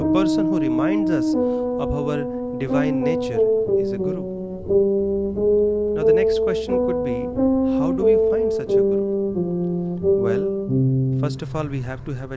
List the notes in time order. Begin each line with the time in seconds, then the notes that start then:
0.00 D#4
1.33 B3
2.68 C4
3.00 B3
3.33 A3
3.67 G3
3.97 F#3
4.68 G3
5.35 G#3
6.00 A3
6.67 B3
7.35 C4
7.99 A3
8.67 G3
9.34 F3
10.02 G3
10.68 C3